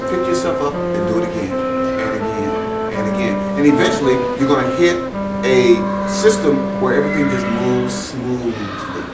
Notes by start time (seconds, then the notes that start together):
0.00 C4
0.72 F3
1.49 C4
2.18 A3
2.93 G3
3.66 A3
4.00 B3
4.37 C4
5.11 G3